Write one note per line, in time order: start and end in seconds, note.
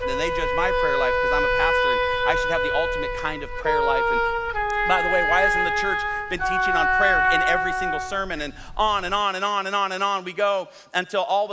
0.00 3.64 B4
3.64 4.53 A#4
4.53 6.35 G#4
6.39 8.21 F#4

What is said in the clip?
And then they judge my prayer life because I'm a pastor and I should have the ultimate kind of prayer life. And by the way, why hasn't the church been teaching on prayer in every single sermon and on and on and on and on and on we go until all of